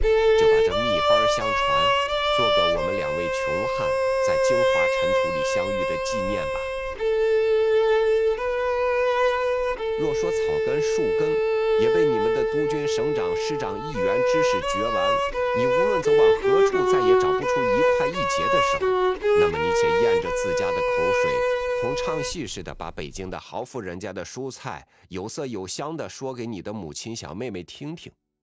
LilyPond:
\new Staff \with { instrumentName = "violin" } { \time 4/4 \tempo 4 = 86 a'4 d''4 cis''4 d''4 | c''1~ | c''2 a'2 | b'2 a'2~ |
a'1 | b'4 cis''4 b'4 a'8 g'8 | fis'4 b'4 cis''4 fis'8 gis'8 | ais'4 b'2. | }